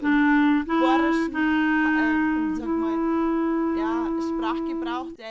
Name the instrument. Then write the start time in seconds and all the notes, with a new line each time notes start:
clarinet
0.00 D4
0.65 E4
1.31 D#4
2.60 E4